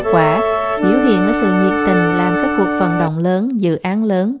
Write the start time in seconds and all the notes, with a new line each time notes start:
0.00 A3 A4 C#5 E5
0.76 D4 D5 F#5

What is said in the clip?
quả, biểu hiện ở sự nhiệt tình làm các cuộc vận động lớn, dự án lớn,